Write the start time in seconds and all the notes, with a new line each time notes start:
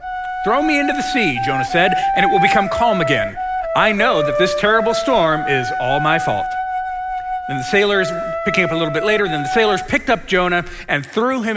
0.00 F#5
1.34 G5
1.68 F#5
2.00 G5
2.64 E5
3.34 F#5
3.62 E5
3.96 D5
4.64 E5
5.27 F#5
7.91 E5
9.22 F#5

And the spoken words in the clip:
Throw me into the sea, Jonah said, and it will become calm again. I know that this terrible storm is all my fault. Then the sailors, picking up a little bit later, then the sailors picked up Jonah and threw him